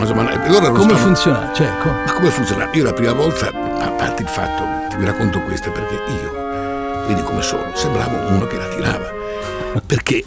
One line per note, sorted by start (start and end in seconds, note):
0.00 0.73 A3
0.00 0.73 C#4
0.00 0.35 E5
0.07 0.73 G4
0.38 0.72 F5
0.72 1.44 D3
0.72 2.79 D4
0.72 1.40 F4
0.72 1.40 D5
1.40 2.83 B3
1.40 2.80 D5
1.40 2.79 G5
2.79 3.52 C4
2.79 3.49 G4
2.79 3.85 C5
2.79 3.50 D#5
3.52 4.22 D4
3.52 4.22 F4
3.52 4.22 F5
3.87 4.90 A#4
4.22 5.60 D#4
4.22 4.89 D#4
4.22 4.93 G5
4.89 5.59 C4
4.89 5.60 G#4
4.89 6.32 G#5
5.59 6.29 G#3
5.59 7.68 G#4
5.59 6.31 C5
6.30 7.35 C#4
6.30 9.07 C#5
6.30 7.70 F5
7.36 7.70 C4
7.68 8.04 A#3
7.68 8.03 F#4
7.68 8.05 F#5
8.04 8.39 G#3
8.04 8.40 G#4
8.04 8.39 F5
8.39 9.10 F#3
8.39 9.09 A#4
8.39 9.79 D#5
9.07 9.79 G#3
9.07 9.42 G#4
9.07 9.77 C5
9.42 9.77 F#4